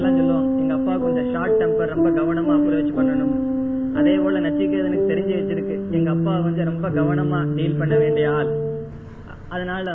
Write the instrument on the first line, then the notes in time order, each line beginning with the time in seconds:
tuba
0.00 C4
0.99 B3
1.44 A3
1.96 E4
2.43 D4
2.95 C4
3.95 D4
4.92 G3
5.89 E3
6.90 D3
7.88 A3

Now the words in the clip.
எல்லாம் சொல்லுவாங்க எங்க அப்பா கொஞ்சம் ஷார்ட் டெம்பர் ரொம்ப கவனமா அப்ரோச் பண்ணணும் அதே போல நச்சிகேதனுக்கு தெரிஞ்சு வச்சிருக்கு எங்க அப்பா கொஞ்சம் ரொம்ப கவனமா டீல் பண்ண வேண்டிய ஆள். அதனால